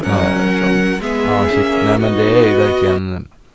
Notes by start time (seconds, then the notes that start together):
0.00 F#3 C#4 A#4 F#5
0.98 G#3 B3 G#4 E5
1.50 A#3 C#4
1.98 B3 D#4 F#4 D#5
2.50 F#4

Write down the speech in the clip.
Ja. eh, från. Ja, shit. Nej men det är ju verkligen,